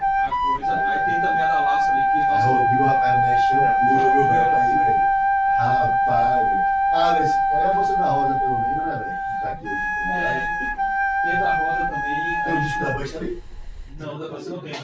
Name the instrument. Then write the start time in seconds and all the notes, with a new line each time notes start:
flute
0.00 G5
0.29 B5
0.61 G5
9.63 G#5
10.76 G5
11.89 G#5